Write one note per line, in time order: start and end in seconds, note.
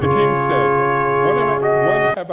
0.00 2.14 C#3
0.00 1.61 F4
0.00 2.14 G#4
0.00 1.61 C#5
1.61 2.14 F#4
1.61 2.14 D#5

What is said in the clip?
the king said, What have I, what have